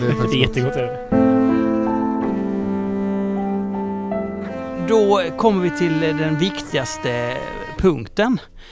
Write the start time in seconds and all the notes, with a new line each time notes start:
0.00 A3
0.55 B3
1.11 C4
2.24 G3
4.47 C4
5.56 D4
6.67 D#4